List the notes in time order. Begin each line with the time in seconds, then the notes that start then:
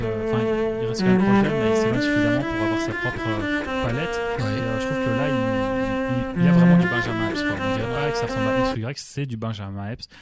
0.01 A3
0.99 F#3
1.20 G3
1.47 A3
1.94 D4
2.41 E4
2.91 F4
3.16 E4
3.40 D4
3.65 C4
3.90 A#3
4.39 C4
6.35 F3
6.82 F4
7.08 E4
7.33 D4
7.58 C4
7.80 A#3
8.28 C4